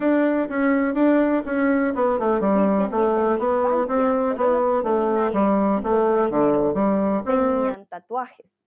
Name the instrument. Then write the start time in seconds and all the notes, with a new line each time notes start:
bassoon
0.00 D4
0.49 C#4
0.94 D4
1.45 C#4
1.95 B3
2.19 A3
2.40 G3
2.91 A3
3.38 B3
3.87 C4
4.36 B3
4.83 A3
5.32 G3
5.83 A3
6.30 D3
6.74 G3
7.25 C4